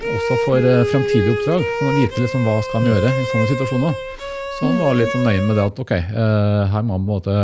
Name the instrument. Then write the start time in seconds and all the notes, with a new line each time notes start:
violin
0.00 A#4
0.54 G#4
1.57 A#4
2.10 C5
4.18 C#5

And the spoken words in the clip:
Også for uh, fremtidige oppdrag. sånn å vite liksom hva skal han gjøre i sånne situasjoner. Så han var litt sånn nøye med det at ok, uh, her må man på